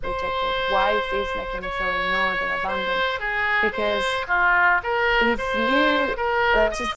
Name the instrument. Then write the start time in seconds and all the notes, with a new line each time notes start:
oboe
0.02 C5
1.61 C#5
2.68 C5
3.19 G#4
3.72 C5
4.27 F4
4.83 A#4
5.37 C5
6.16 A#4
6.70 D#5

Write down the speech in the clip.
rejected? Why is this making me feel ignored or abandoned? Because if you let's just